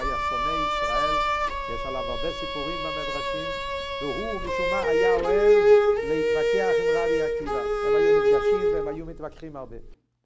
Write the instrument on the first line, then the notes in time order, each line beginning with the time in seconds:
viola
0.00 D5
1.49 C#5
4.47 C5
4.83 A#4
5.24 G#4
5.97 A#4
7.46 G#4